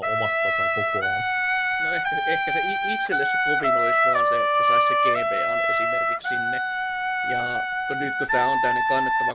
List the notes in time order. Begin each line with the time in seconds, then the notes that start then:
0.01 E5
1.01 F#5
2.05 G5
3.10 F#5
3.63 E5
4.14 D5
5.14 E5
6.23 F#5
8.28 A5